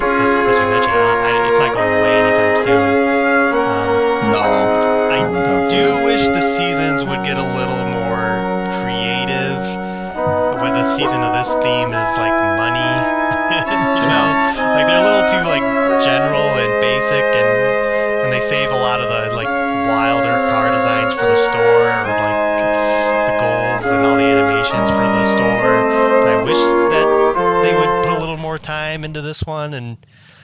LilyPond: <<
  \new Staff \with { instrumentName = "trumpet" } { \time 4/4 \tempo 4 = 68 cis''2 dis''4 f''4 | fis''2 f''2 | fis''1~ | fis''4. gis''2 a''8~ |
a''8 gis''8 fis''8 e''8 dis''2~ | dis''2 f''2 | fis''4 gis''2 f''4 | dis''2 cis''4 c''4 | }
  \new Staff \with { instrumentName = "violin" } { \time 4/4 gis'4 ais'4 gis'2 | ais'4 gis'2. | ais'2.~ ais'8 b'8~ | b'2.~ b'8 cis''8~ |
cis''8 dis''4 cis''4 c''4.~ | c''2 cis''2~ | cis''4 c''2 gis'4 | ais'4 c''4 f'8 g'8 a'4 | }
  \new Staff \with { instrumentName = "trombone" } { \time 4/4 f'2 dis'4 cis'4~ | cis'4 dis'4 cis'2~ | cis'2.~ cis'8 dis'8 | e'8 fis'8 dis'8 e'2~ e'8~ |
e'8 dis'4 e'8 fis'8 gis'4.~ | gis'1 | ais'4 dis'2 cis'4~ | cis'4 c'4 cis'8 dis'8 f'4 | }
  \new Staff \with { instrumentName = "bassoon" } { \time 4/4 cis'8 c'8 ais4 c'4 cis'4 | ais4 c'4 cis'2 | fis2.~ fis8 b8 | cis'8 dis'8 b8 e'4 dis'4 cis'8~ |
cis'8 c'4 cis'4 gis4.~ | gis2 cis'4 c'4 | ais4 gis2 cis'4 | g4 a4 ais4 f4 | }
>>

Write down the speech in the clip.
as as you mentioned, I, I it's not going away anytime soon. Um, no, I no, do not. wish the seasons would get a little more creative. Where the season of this theme is like money, you yeah. know, like they're a little too like general and basic, and and they save a lot of the like wilder car designs for the store or like the goals and all the animations for the store. That I wish that they would put a little more time into this one and